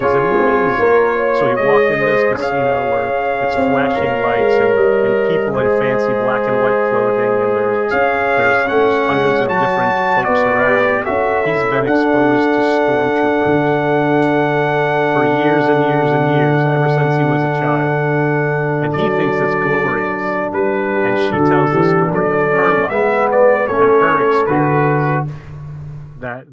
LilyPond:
<<
  \new Staff \with { instrumentName = "trumpet" } { \time 4/4 \tempo 4 = 76 cis''2 dis''4 f''4~ | f''2 dis''2~ | dis''2 f''4 fis''4 | a''4 d''4 e''4 fis''4~ |
fis''1~ | fis''1 | d''2 b'4 a'4 | d''4 e''8 d''8 cis''4 b'4 | }
  \new Staff \with { instrumentName = "horn" } { \time 4/4 gis'4 ais'8 cis''4 c''8 cis''4~ | cis''2. c''4~ | c''2 cis''2~ | cis''4 b'4 a'2~ |
a'1~ | a'1~ | a'2~ a'8 g'8 fis'8 g'8 | a'4 b'4 a'2 | }
  \new Staff \with { instrumentName = "trombone" } { \time 4/4 f'2 gis'2~ | gis'4 ais'2 gis'4~ | gis'2. cis'4 | fis'4. g'8 fis'8 e'8 d'4~ |
d'1~ | d'1~ | d'1~ | d'8 cis'8 b4 cis'4 fis'4 | }
  \new Staff \with { instrumentName = "tuba" } { \time 4/4 cis'8 c'8 ais4 gis4 cis'4~ | cis'8 c'8 ais8 gis8 g4 gis4~ | gis2 cis'4 a8 gis8 | fis4 b4 cis'4 d'4~ |
d'4 d2.~ | d1 | fis2 g4 d8 e8 | fis4 gis4 a4 d4 | }
>>